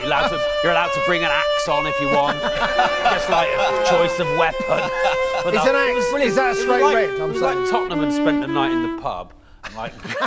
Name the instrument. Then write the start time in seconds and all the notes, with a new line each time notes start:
violin
0.00 D5
0.84 C#5
1.11 D5
1.68 C#5
2.22 D5
3.37 C5
4.21 B4
4.51 C5
5.61 B4
6.23 G4
7.33 F#4
7.91 D4
8.46 E4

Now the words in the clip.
Allowed to, you're allowed to bring an axe on if you want, just like a choice of weapon. But Is no, an axe- was brilliant. is that a straight like- red, I'm it was saying? like Tottenham had spent the night in the pub and like